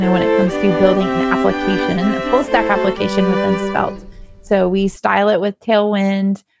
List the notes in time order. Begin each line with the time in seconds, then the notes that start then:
0.00 A3 E4 A4 C5
0.47 B3 D4 G4 D5
0.97 C4 E5
1.47 B3 D4 G5
1.95 C4 E5
2.23 D4
2.45 A3 E4 A4 C5
2.70 F#4
2.95 G3 G4 B4 D5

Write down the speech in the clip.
know when it comes to building an application, a full stack application within Svelte. So we style it with Tailwind.